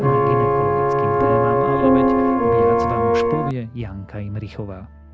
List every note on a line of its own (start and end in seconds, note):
0.00 1.19 C#3
0.00 3.51 F4
0.00 2.35 G#4
0.00 3.51 C#5
1.19 1.78 C#4
1.81 2.37 C4
2.37 3.51 A#3
2.37 3.51 A#4